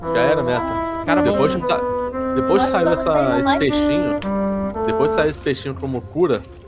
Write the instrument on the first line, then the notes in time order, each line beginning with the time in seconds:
bassoon
0.01 E3
0.54 E4
1.06 D4
1.32 C4
1.59 B3
2.11 C4
3.13 C#4
3.68 D4
4.22 G3
4.73 A3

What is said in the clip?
Já era meta. Os caras Depois, vão... que, sa... depois que saiu essa, esse peixinho, depois que saiu esse peixinho como cura,